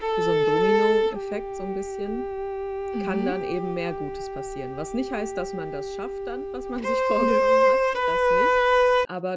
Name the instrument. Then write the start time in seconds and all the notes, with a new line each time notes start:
violin
0.00 A4
1.13 G4
6.83 C5
7.95 B4